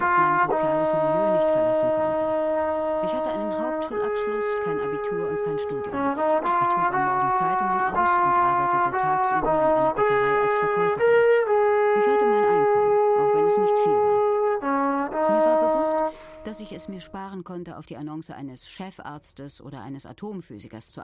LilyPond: \new Staff \with { instrumentName = "trombone" } { \time 4/4 \tempo 4 = 119 f'4 dis'2.~ | dis'2.~ dis'8. gis'16~ | gis'2.~ gis'8. cis'16~ | cis'16 dis'8 f'4 fis'2 f'16~ |
f'4.~ f'16 fis'4 dis'4 gis'16~ | gis'4.~ gis'16 ais'4 gis'4~ gis'16~ | gis'1~ | gis'4 cis'4 dis'2 | }